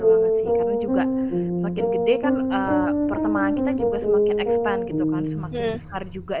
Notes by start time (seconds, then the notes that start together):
0.00 A3
0.46 A#3
0.87 C4
1.31 F3
1.77 A#3
2.22 C4
2.67 D4
3.12 D#4
3.34 D4
3.56 C4
3.79 A#3
4.02 G#3
4.45 A#3
4.89 D#3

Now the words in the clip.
banget sih. Karena juga semakin gede kan uh, pertemanan kita juga semakin expand gitu kan, semakin hmm. besar juga